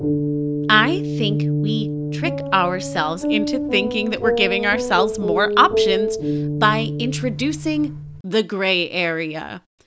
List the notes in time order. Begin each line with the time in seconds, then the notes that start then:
0.00 D3
2.23 C#4
3.21 D4
3.68 B3
4.21 A#3
4.71 B3
4.94 A3
5.20 G#3
5.70 A3
6.19 D3